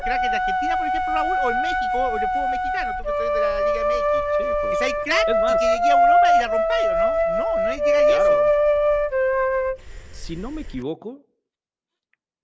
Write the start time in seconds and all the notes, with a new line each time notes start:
0.00 F#5
3.03 D5
5.07 E5
5.75 F5
6.43 E5
7.76 D5
9.10 C5